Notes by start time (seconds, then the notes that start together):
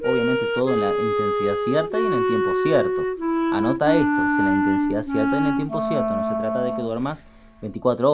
0.00 A#4
0.64 G#4
1.90 F#4
3.17 E4
3.79 D4
5.04 C#4
5.67 A3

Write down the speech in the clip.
obviamente todo en la intensidad cierta y en el tiempo cierto. Anota esto, es en la intensidad cierta y en el tiempo cierto. No se trata de que duermas 24